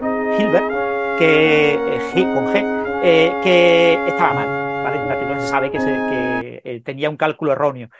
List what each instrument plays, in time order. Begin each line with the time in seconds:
0.00 tuba C4, trombone D#4, horn G#4, trumpet D#5
0.69 tuba C#4, trombone C#4, trumpet F5
1.42 tuba A#3, horn A#4, trumpet F#5
2.12 tuba C4, trombone D#4, horn G#4
2.84 tuba C#4, trombone C#4, trumpet F5
4.29 tuba C#3
5.02 tuba C#4
5.72 tuba C4, trombone D#4, trumpet G#5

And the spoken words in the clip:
Gilbert, que, eh, con G, eh, que estaba mal. ¿vale? Un artículo se sabe que, eh, tenía un cálculo erróneo.